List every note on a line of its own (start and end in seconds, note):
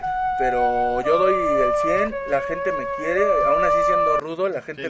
0.00 1.03 F#5
1.03 2.08 D5
2.11 3.15 C#5
3.15 4.20 D5